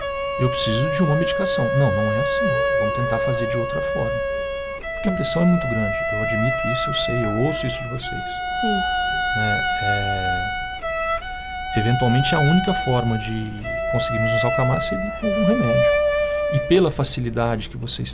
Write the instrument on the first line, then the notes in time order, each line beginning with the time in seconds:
violin
0.00 C#5
4.82 E5
8.01 F#5
10.81 E5
11.21 F#5
13.63 E5
15.22 D5